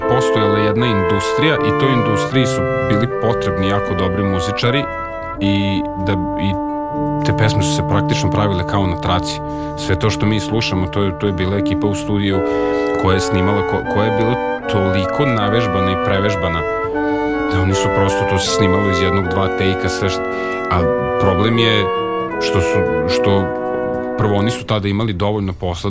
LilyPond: <<
  \new Staff \with { instrumentName = "trumpet" } { \time 4/4 \tempo 4 = 78 a'4 c''4 d''4 e''4 | d''2 e''4 fis''4~ | fis''1~ | fis''1 |
e''4 fis''4 g''4 fis''8 e''8 | d''4 e''4 fis''4 e''8 g''8 | e''4 fis''4 e''4 d''4 | cis''4 b'4 fis'2 | }
  \new Staff \with { instrumentName = "horn" } { \time 4/4 e'4 a'4. b'8 c''4 | b'2 a'2~ | a'1~ | a'1 |
gis'4 a'4 b'4 cis''4 | b'4. a'4. b'4 | a'8 g'8 fis'2.~ | fis'8 e'4. dis'2 | }
  \new Staff \with { instrumentName = "trombone" } { \time 4/4 c'4 e'4 f'4 g'4~ | g'4. fis'8 e'4 d'4~ | d'1~ | d'1 |
b4 cis'4 d'4 cis'4 | fis'4 e'4 d'8 cis'8 d'4 | c'4 cis'2 b4 | ais4 b2. | }
  \new Staff \with { instrumentName = "tuba" } { \time 4/4 a2 d4 c4 | g4 b4 cis'4 d'4~ | d'4 d2.~ | d2. d'4~ |
d'4 cis'4 b4 ais4 | b4 cis'4 d'4 g4 | a4 ais2 b4 | fis4 gis8 a8 b2 | }
>>